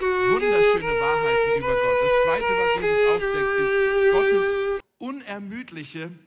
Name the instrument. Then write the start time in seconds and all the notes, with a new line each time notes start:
violin
0.00 F#4
0.40 G#4
0.80 A#4
1.60 B4
2.39 A#4
2.81 G#4
3.19 G4